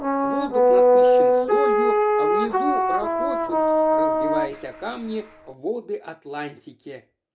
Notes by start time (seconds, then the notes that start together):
0.00 C#4
0.49 B3
1.48 G#4
2.52 F#4
3.01 E4
3.50 D#4